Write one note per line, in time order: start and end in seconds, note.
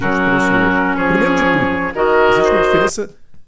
0.00 0.96 F#3
0.00 1.91 C#4
0.00 0.96 F#4
0.00 0.95 A#4
0.95 1.93 F3
0.95 1.93 G#4
0.95 1.92 C#5
1.94 2.89 D#3
1.94 2.89 F#4
1.94 2.43 A#4
1.94 2.89 D#5
2.44 2.89 C5